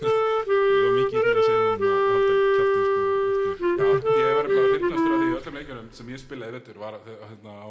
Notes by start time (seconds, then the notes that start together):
0.00 A4
0.46 G4
1.12 A4
1.22 A#4
1.33 A4
1.78 G4
3.59 F4
3.77 G4
4.01 A4
4.45 G4
4.79 F4
4.92 E4